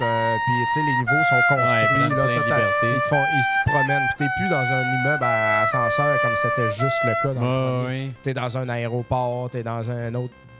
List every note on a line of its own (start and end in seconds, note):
0.00 1.04 A#5
1.06 1.56 F5
1.56 2.08 E5
2.09 3.12 D5
3.12 3.64 G5
3.66 3.88 A5
3.88 4.14 G5
4.19 5.21 F#5
5.21 5.72 E5
5.72 6.76 D5
6.78 7.31 E5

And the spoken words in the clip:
euh, puis, tu sais, les niveaux sont construits. là, total-. Ils, te font, ils se promènent. Puis, t'es plus dans un immeuble à ascenseur comme c'était juste le cas dans le Ouais, premier. ouais. T'es dans un aéroport, t'es dans un autre